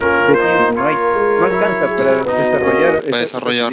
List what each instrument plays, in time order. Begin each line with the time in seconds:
0.00 tuba A#3, trombone C#4, horn F4, trumpet A#4
0.34 trombone D#4, trumpet C5
0.75 trombone F4, horn A#4, trumpet C#5
1.13 tuba G#3
1.48 tuba F#3, trombone E4
1.87 horn G#4
2.23 tuba B3, trombone D#4, horn F#4, trumpet D#5
2.60 tuba A#3, trombone C#4